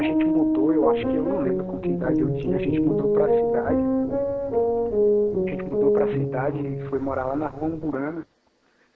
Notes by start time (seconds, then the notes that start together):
0.00 D#4
0.81 A#3
1.03 C4
1.24 C#4
1.42 F#3
1.82 F3
2.04 D#3
2.22 C#3
2.46 F#3
2.68 D#3
2.88 G#3
3.26 A#3
3.67 C4
4.10 C#4
4.51 A#3
4.91 G#3
5.33 F#3
5.72 G#3
6.12 C#3